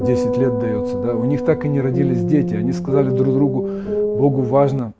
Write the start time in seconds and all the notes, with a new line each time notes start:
0.00 B3
1.91 F3
2.87 G3
3.85 G#3